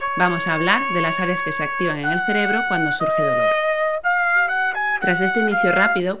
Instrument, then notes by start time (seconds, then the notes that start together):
trumpet
0.00 C#5
2.02 F#5
2.99 D#5
4.03 F5
4.48 F#5
4.74 G#5
5.00 F#5
5.50 F5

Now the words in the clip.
vamos a hablar de las áreas que se activan en el cerebro cuando surge dolor. Tras este inicio rápido